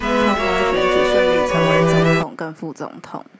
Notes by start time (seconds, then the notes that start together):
0.00 G#3 B3 B4 E5
0.36 A#3 F#4 C#5
0.74 B3 D5
1.10 B4
1.48 E3 G4 C#5
1.87 D5
2.04 E5